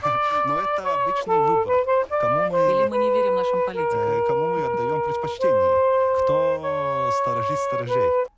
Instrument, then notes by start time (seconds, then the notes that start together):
saxophone
0.01 D5
0.82 C#5
1.26 A4
1.66 B4
1.85 C5
2.09 D5
2.50 C5
2.90 B4
3.73 A#4
5.38 C5
6.60 C#5
7.86 B4